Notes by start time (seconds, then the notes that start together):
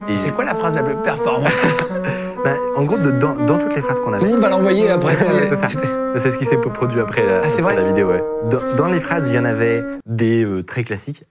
0.00 G#3
0.48 A3
1.16 A#3
1.45 B3
1.88 F#3
2.34 B3
2.89 C#4
3.36 D4
3.80 B3
4.30 C4
4.77 F3
5.23 G3
5.73 C4
6.44 A#3
6.66 G#3
7.14 A#3
7.62 D#3
8.58 C4
9.03 C#4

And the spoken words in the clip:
C'est quoi la phrase la plus performante? Ben, En gros, de- dans, dans toutes les phrases qu'on Tout avait... le monde va l'envoyer après. C'est ce qui s'est produit après la, Ah, après la vidéo. Ouais. Dans, dans les phrases, il y en avait des euh, très classiques.